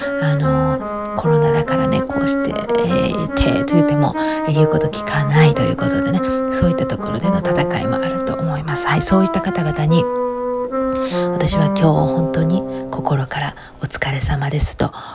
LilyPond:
\new Staff \with { instrumentName = "bassoon" } { \time 4/4 \tempo 4 = 146 cis'4 c'4 gis4 ais4 | c'4 cis'4 gis8 ais8 c'8 gis8 | cis'4 d'4 dis'4 dis4 | gis4 ais8 c'8 cis'4 c'4~ |
c'4 gis8 g8 f4 c'4~ | c'4 f'4 e'4 f'4 | b2 c'4 f4 | g4 c2. | }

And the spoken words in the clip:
あのコロナだからねこうして、えー、手と言っても言うこと聞かないということでねそういったところでの戦いもあると思います。はいそういった方々に私は今日本当に心からお疲れ様ですと